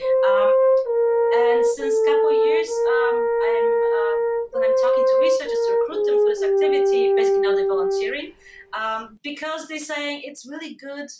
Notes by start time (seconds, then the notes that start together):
0.00 C5
0.85 A#4
1.79 A4
2.67 A#4
4.52 C5
5.45 A#4
5.91 G#4
6.36 G4